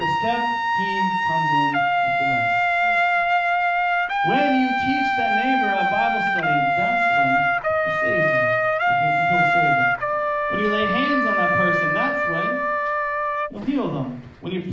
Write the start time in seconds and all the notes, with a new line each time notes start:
0.00 A#5
1.73 F5
4.09 G5
6.42 F5
7.63 D#5
8.79 F5
9.99 D5